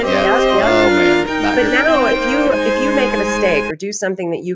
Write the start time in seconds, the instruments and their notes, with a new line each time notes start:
0.00 cello C4, viola G4, violin C5 D#5
0.62 cello D4, viola F4, violin A#4 F5
1.25 viola D#4, cello D#4, violin G5
1.56 cello D4
1.86 cello C4, violin C5
2.15 cello A#3
2.51 cello G#3, violin G#5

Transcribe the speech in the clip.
Yes. Yep, yep. Oh man. Not but now if you if you make a mistake or do something that you